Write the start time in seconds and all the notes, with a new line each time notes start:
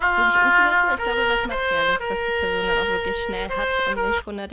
0.00 F4
0.98 A#4
1.50 C5
1.99 A#4
3.49 C5
3.96 A#4